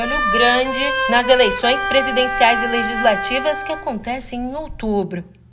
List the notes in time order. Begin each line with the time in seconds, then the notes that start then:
0.00 D5
0.63 C5
1.22 B4
1.61 G4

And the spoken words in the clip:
olho grande nas eleições presidenciais e legislativas que acontecem em outubro.